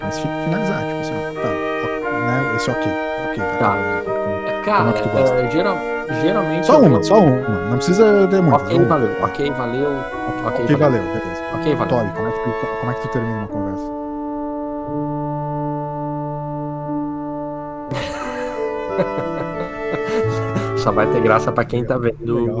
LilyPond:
<<
  \new Staff \with { instrumentName = "trumpet" } { \time 4/4 \tempo 4 = 89 g''2 dis''4 f''4 | g''4 f''4 dis''4 f''4~ | f''4 g''4 dis''4 f''4~ | f''4 fis''2. |
gis''2 a''2 | fis''1~ | fis''1 | e''2. d''4 | }
  \new Staff \with { instrumentName = "viola" } { \time 4/4 ais'1~ | ais'2. c''4 | ais'2 gis'2~ | gis'4 ais'4 b'2~ |
b'2 cis''2 | a'1~ | a'2. b'4~ | b'4 a'4. g'8 fis'4 | }
  \new Staff \with { instrumentName = "trombone" } { \time 4/4 dis'2 g'4 f'4 | dis'4 d'4 dis'2 | d'4 dis'2 cis'4~ | cis'2 dis'8 e'8 fis'8 dis'8 |
e'1 | d'1~ | d'1~ | d'2 cis'4 a4 | }
  \new Staff \with { instrumentName = "tuba" } { \time 4/4 dis2 dis'4 d'4 | dis'4 ais8 gis8 g4 gis4 | ais4 dis4 gis4 cis4 | cis'4 ais4 b8 cis'8 dis'8 b8 |
e'4 e4 a2 | d'2 d2~ | d4 d'4. cis'8 b8 a8 | g8 e8 a4 a,4 d4 | }
>>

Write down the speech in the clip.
mas fi, finalizar, tipo assim, ó, tá, ó, né, esse é ok, ok, tá. acabamos aqui. Como, Cara, como é que tu gosta? Uh, geral, geralmente. Só uma, vou... só uma, não precisa ter muitas. Ok, valeu, vai. ok, valeu. Ok, okay, okay valeu. valeu. beleza. Ok, valeu. Toby, como é, que tu, como é que tu termina uma conversa? Só vai ter graça para quem tá vendo Legal.